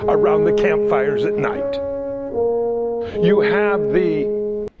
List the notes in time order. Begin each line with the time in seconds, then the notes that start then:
0.00 G#3
1.54 C#4
2.33 A#3
3.12 G#3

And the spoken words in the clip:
around the campfires at night. You have the